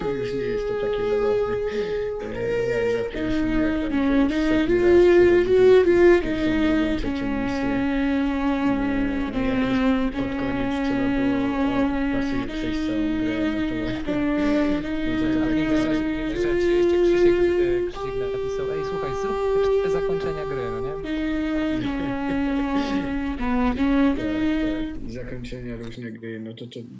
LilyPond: \new Staff \with { instrumentName = "viola" } { \time 4/4 \tempo 4 = 77 gis'2. ais'4 | dis'4 cis'8 dis'8 f'4 fis'8 f'8 | dis'4 cis'2. | c'4 cis'2. |
dis'2 d'4 dis'4~ | dis'4 f'2 g'4~ | g'2. dis'4 | cis'2 b8 cis'8 dis'4 | }